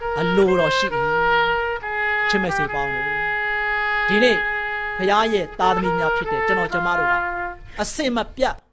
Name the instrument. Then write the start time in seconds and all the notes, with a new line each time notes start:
oboe
0.00 A#4
0.47 C5
0.90 A#4
1.82 G#4
2.48 G4
2.67 G#4
5.60 A4
5.82 A#4
6.24 A4
6.69 F4